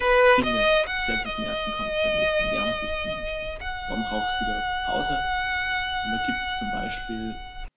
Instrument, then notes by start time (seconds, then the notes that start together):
violin
0.00 B4
0.43 D#5
0.86 F#5
1.25 D#5
3.60 F#5